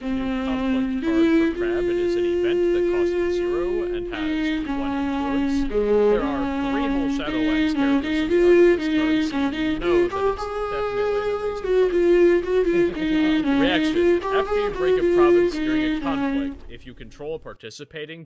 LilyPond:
\new Staff \with { instrumentName = "viola" } { \time 4/4 \tempo 4 = 116 c'2 e'4 f'4~ | f'1 | dis'4 cis'2 gis4 | cis'2 dis'4 cis'8 dis'8 |
f'4 dis'4 cis'8 dis'8 f'8 g'8 | gis'2~ gis'8 fis'8 f'4 | fis'8 f'8 dis'4 cis'8 dis'8 f'8 g'8 | gis'8 fis'8 f'4 dis'4 cis'4 | }